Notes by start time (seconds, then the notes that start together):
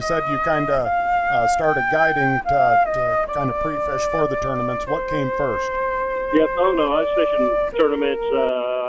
0.00 D#5
0.83 F5
1.61 G5
2.44 F5
2.85 D#5
3.27 D5
4.86 C5
6.89 D5
7.72 A#4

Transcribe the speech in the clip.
said you kind of uh, started guiding to, to kind of pre-fish for the tournaments. What came first? Yep. Oh no, I was fishing tournaments. Uh,